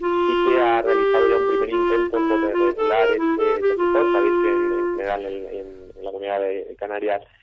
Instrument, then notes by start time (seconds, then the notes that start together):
clarinet
0.00 F4
0.83 G4
1.68 F4
2.11 E4
2.51 F4
2.75 A4
2.95 A#4
3.17 E4
3.37 A4
3.60 G4
3.76 F4